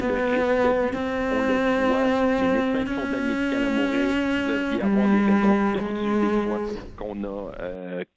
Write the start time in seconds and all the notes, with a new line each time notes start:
0.00 B3
0.93 C4
2.86 C#4
4.81 G3
5.78 G#3